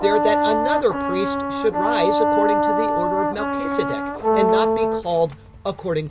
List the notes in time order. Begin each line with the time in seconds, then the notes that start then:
0.00 D4
0.92 C#4
1.71 D4
3.36 C#4
4.20 A3